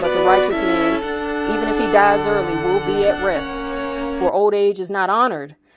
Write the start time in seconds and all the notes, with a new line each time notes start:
0.00 B3 F#4 B4 D5
0.50 C#4 E4 A4 E5
1.01 D4 F#5
2.01 D3
3.06 D4
3.30 A#3 C#4 C#5